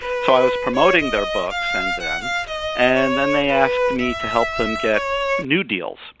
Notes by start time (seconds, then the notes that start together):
0.01 B4
0.73 C#5
0.99 D#5
1.50 F5
2.00 F#5
2.21 F5
2.46 D#5
2.94 C#5
3.48 B4
3.98 E5
4.93 C#5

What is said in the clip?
So I was promoting their books and them, and then they asked me to help them get new deals